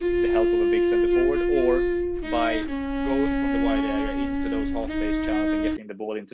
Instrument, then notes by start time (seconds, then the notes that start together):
viola
0.01 F4
2.22 D#4
2.67 C#4
4.88 D#4